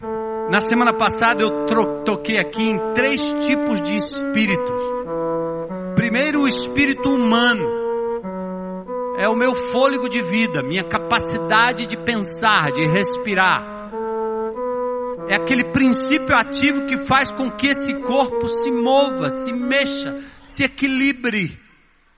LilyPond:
\new Staff \with { instrumentName = "bassoon" } { \time 4/4 \tempo 4 = 95 a2 d2 | a4 d'4. cis'8 b4 | e4 fis4 b,4 b4 | ais4 fis4 b2~ |
b4 e2. | b4 gis4 a4 b4 | e4 c'4 cis'4 gis4 | cis'8 b8 ais4 c'4 cis'4 | }